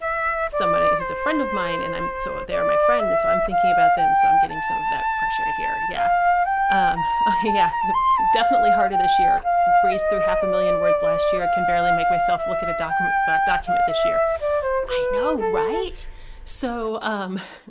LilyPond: \new Staff \with { instrumentName = "flute" } { \time 4/4 \tempo 4 = 121 e''4 d''4 c''2~ | c''4 d''4 e''4 f''4 | g''4 a''2. | f''4 g''4 ais''4 a''8 ais''16 a''16 |
c'''8 a''8 f''4 g''4 f''4 | dis''4 d''2 f''4~ | f''4 e''4 g''4. f''8 | e''4 d''8 c''8 b'4 a'4 | }